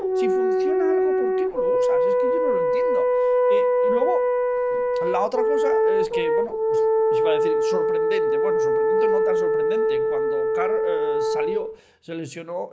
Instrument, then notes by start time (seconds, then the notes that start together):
horn
0.00 F#4
1.54 B4
5.33 A4
6.11 A#4
6.49 A4